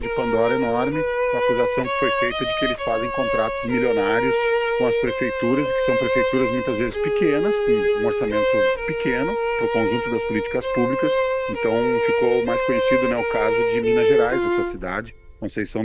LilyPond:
\new Staff \with { instrumentName = "violin" } { \time 4/4 \tempo 4 = 130 ais'2 b'2 | cis''4 dis''4 cis''2 | ais'2. c''4~ | c''2. gis'4~ |
gis'2 c''4 ais'4~ | ais'2. c''4~ | c''4 ais'2 c''4~ | c''8 ais'4. a'4 f'4 | }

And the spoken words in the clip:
de Pandora enorme, com a acusação que foi feita de que eles fazem contratos milionários com as prefeituras, que são prefeituras muitas vezes pequenas, com um orçamento pequeno para o conjunto das políticas públicas. Então ficou mais conhecido né, o caso de Minas Gerais, dessa cidade, Conceição